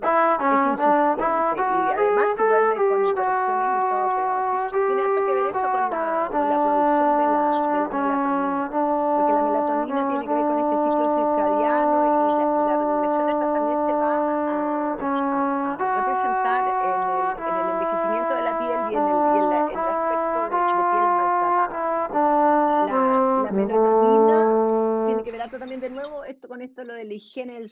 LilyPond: \new Staff \with { instrumentName = "trombone" } { \time 4/4 \tempo 4 = 76 e'8 cis'8 d'8 e'8 fis'8 gis'8 a'8 g'8 | fis'2 g'4 fis'8 e'8 | d'2 cis'4 d'4~ | d'8 cis'8 d'2.~ |
d'2. cis'4 | fis'2 e'2 | d'4 e'4 f'4. e'8 | d'4 c'8. g16 a2 | }